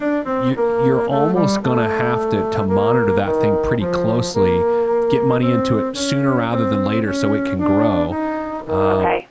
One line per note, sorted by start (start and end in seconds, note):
0.00 0.25 D4
0.25 0.52 C4
0.56 1.10 A#3
1.11 1.34 A3
1.34 1.61 G3
1.62 2.68 A3
2.68 3.22 A#3
3.24 3.78 D#3
3.79 4.33 F3
4.33 5.40 A#3
5.40 5.93 C4
5.93 6.47 C#4
6.50 7.04 C4
7.04 7.58 C#4
7.58 8.09 D4
8.09 8.63 D#4
8.66 9.20 D#3